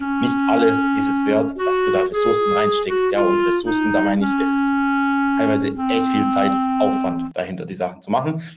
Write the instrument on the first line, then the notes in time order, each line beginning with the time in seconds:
clarinet
0.00 C#4
1.56 F#4
2.10 G#4
2.86 F#4
3.13 F4
3.63 D#4
4.19 C#4
5.74 C4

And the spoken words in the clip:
Nicht alles ist es wert, dass du da Ressourcen reinsteckst. Ja, und Ressourcen, da meine ich, es ist teilweise echt viel Zeit, Aufwand dahinter, die Sachen zu machen.